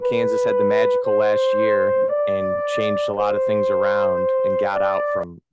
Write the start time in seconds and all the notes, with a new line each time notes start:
0.00 B4
1.04 C5
2.09 D5
3.16 C5
4.73 D5